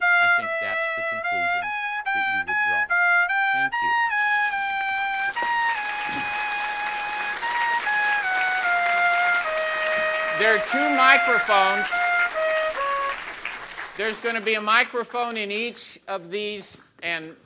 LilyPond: \new Staff \with { instrumentName = "trumpet" } { \time 4/4 \tempo 4 = 146 f''4 e''2 f''4 | gis''4 g''4 gis''4 f''4 | g''4 ais''4 gis''4 g''4~ | g''4 ais''4 gis''2~ |
gis''2 ais''4 gis''4 | fis''4 f''2 dis''4~ | dis''2 f''2 | fis''4 f''4 dis''4 cis''4 | }